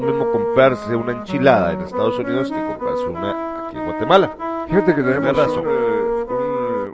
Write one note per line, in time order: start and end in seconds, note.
0.00 0.62 A#3
0.64 1.27 G#3
1.27 1.89 F#3
1.90 2.21 B3
2.21 2.49 C#4
2.49 2.78 D#4
2.78 3.09 B3
3.14 3.73 E4
3.73 4.36 D#4
4.38 4.68 E4
4.68 4.99 D#4
5.00 5.31 C#4
5.31 5.62 B3
5.64 6.26 A#3
6.26 6.87 B3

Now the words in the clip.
mismo comprarse una enchilada en Estados Unidos que comprarse una aquí en Guatemala. Fíjate que tenemos un, eh, un, eh,